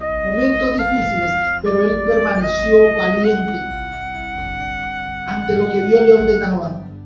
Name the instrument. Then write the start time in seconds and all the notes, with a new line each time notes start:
trumpet
0.00 D#5
0.78 F5
1.64 D5
2.42 D#5
3.24 F#5